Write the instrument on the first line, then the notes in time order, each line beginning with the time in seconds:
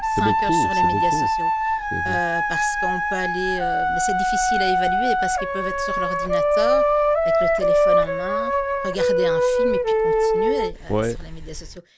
flute
0.00 A5
1.79 G#5
3.58 F#5
5.37 C#5
6.28 D5
7.14 E5
7.60 D5
8.05 C#5
8.96 B4
9.83 A4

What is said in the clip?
C'est 5 heures sur les médias beaucoup. sociaux. Euh, parce qu'on peut aller, mais c'est difficile à évaluer parce qu'ils peuvent être sur l'ordinateur avec le téléphone en main, regarder un film et puis continuer euh, Ouais. sur les médias sociaux.